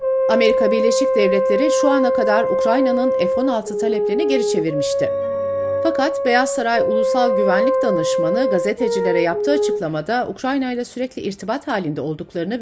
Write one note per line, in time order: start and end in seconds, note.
0.00 3.62 C5
3.63 4.66 G#4
4.66 6.73 C#5
6.73 8.77 C5
8.77 9.29 A#4
9.31 9.82 G#4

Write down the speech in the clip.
Amerika Birleşik Devletleri şu ana kadar Ukrayna'nın F-16 taleplerini geri çevirmişti. Fakat Beyaz Saray Ulusal Güvenlik Danışmanı gazetecilere yaptığı açıklamada Ukrayna ile sürekli irtibat halinde olduklarını